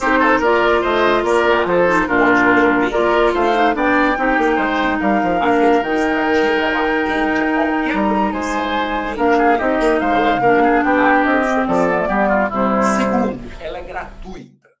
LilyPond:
<<
  \new Staff \with { instrumentName = "flute" } { \time 4/4 \tempo 4 = 144 c''4 d''4 dis''4 d''4 | c''4 ais'2 d''4 | f''4 g''2. | f''2 g''2~ |
g''2. ais''4 | gis''2 f''4 dis''4 | f''2 g''4 dis''4 | d''2 c''2 | }
  \new Staff \with { instrumentName = "oboe" } { \time 4/4 g'8 a'8 ais'4 c''4 ais'4 | a'4 f'2 ais'4 | c''4 d''4 g'4 c''4 | ais'1~ |
ais'1 | c''2 ais'8 gis'8 g'4 | c''4 ais'8 gis'8 g'2 | a'4 g'8 f'8 e'2 | }
  \new Staff \with { instrumentName = "clarinet" } { \time 4/4 dis'4 f'2.~ | f'8 dis'8 d'2 f'4~ | f'8 dis'8 d'4 dis'2~ | dis'4 d'4 dis'2~ |
dis'1~ | dis'2 d'4 dis'4~ | dis'4 d'2~ d'8 c'8~ | c'8 b16 a16 b4 g2 | }
  \new Staff \with { instrumentName = "bassoon" } { \time 4/4 c'4 ais4 a4 ais4 | f4 ais,2 ais4 | a4 b4 c'8 ais8 gis4 | g8 f8 ais4 dis2~ |
dis4 dis'2 g4 | gis2 ais4 c'8 ais8 | gis4 ais4 b4 c'4 | f4 g4 c2 | }
>>